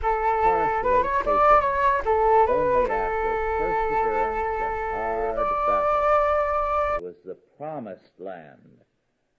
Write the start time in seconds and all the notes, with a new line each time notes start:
0.02 A4
0.83 B4
1.02 C#5
1.25 D5
1.60 C#5
2.05 A4
2.46 B4
2.88 A4
5.35 D5